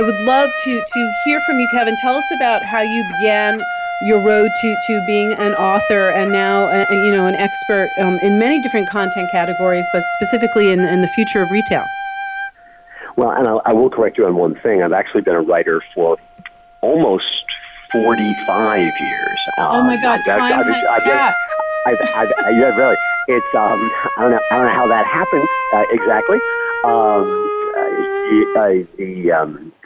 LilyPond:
\new Staff \with { instrumentName = "trumpet" } { \time 4/4 \tempo 4 = 67 dis''4 f''4 g''4 gis''8 g''8 | f''2 dis''4 f''4 | g''2 f''2 | g''2 f''2~ |
f''1 | g''2 gis''4 f''4 | dis''4 f''4 cis''4 dis''8 cis''8 | c''4 ais'4 gis'4 g'4 | }